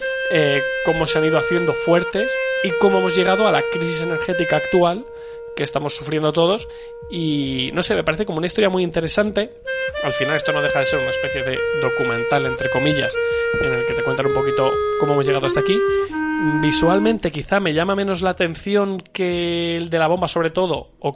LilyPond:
\new Staff \with { instrumentName = "clarinet" } { \time 4/4 \tempo 4 = 112 c''2 ais'2 | c''4 ais'2. | c''4 ais'2.~ | ais'1~ |
ais'2 c''8 d''4 c''8~ | c''4. ais'2 c''8~ | c''8 ais'2 gis'4.~ | gis'8 g'16 f'16 g'4 dis'2 | }